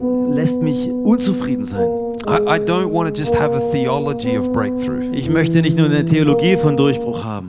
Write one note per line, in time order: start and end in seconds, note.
0.00 1.75 B3
1.75 2.23 A#3
2.23 3.23 G#3
3.24 4.24 A#3
4.24 5.24 B3
5.24 6.24 E3
6.25 7.22 A#3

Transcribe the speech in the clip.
lässt mich unzufrieden sein. I, don't want to just have a theology of breakthrough. Ich möchte nicht nur eine Theologie von Durchbruch haben.